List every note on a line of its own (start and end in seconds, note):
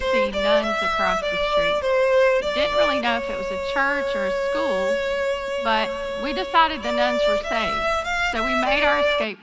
0.00 0.29 C5
0.33 0.63 D5
0.63 1.22 E5
1.22 1.81 D5
1.81 2.42 C5
2.42 3.02 D5
3.04 6.82 C#5
6.82 7.43 D5
7.43 8.04 E5
8.04 8.34 F5
8.36 8.65 E5
8.65 9.24 D5